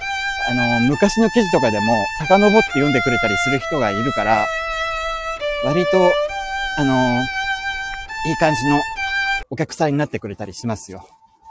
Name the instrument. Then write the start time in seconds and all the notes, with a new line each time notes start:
violin
0.00 G5
0.92 A5
2.23 G5
2.69 F5
3.60 E5
5.40 D5
6.28 G5
8.08 A5
8.96 G5